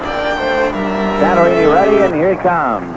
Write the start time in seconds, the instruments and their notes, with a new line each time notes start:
0.00 cello A#3, viola D4, violin D5 G5
0.37 cello A3, violin C5
0.73 cello G3, violin A#4 E5
1.40 cello A3, viola C#4, violin A4
1.77 violin G4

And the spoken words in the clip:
Santorini ready, and here he comes.